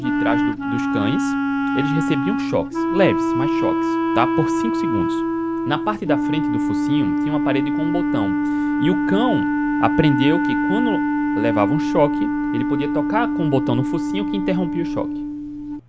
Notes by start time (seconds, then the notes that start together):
0.00 D4
0.57 C#4
2.70 E4
6.03 D4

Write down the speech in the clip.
de trás do, dos cães, eles recebiam choques, leves, mas choques, tá? Por 5 segundos. Na parte da frente do focinho tinha uma parede com um botão. E o cão aprendeu que quando levava um choque, ele podia tocar com o um botão no focinho que interrompia o choque.